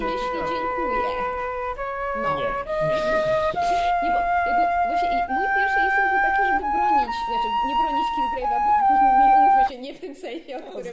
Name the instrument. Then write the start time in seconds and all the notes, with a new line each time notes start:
flute
0.00 B4
1.76 C#5
2.65 D#5
3.54 F5
5.27 G5
6.61 G#5
7.06 A#5
8.41 G#5
8.80 G5